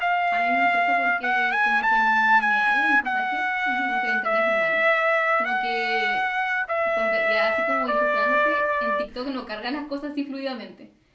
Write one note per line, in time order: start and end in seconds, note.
0.00 1.21 F5
1.22 1.51 F#5
1.51 1.82 G#5
1.82 2.41 A5
2.41 3.01 G#5
3.04 4.24 F#5
4.24 5.45 E5
5.45 6.66 F#5
6.68 7.87 E5
7.87 9.08 D5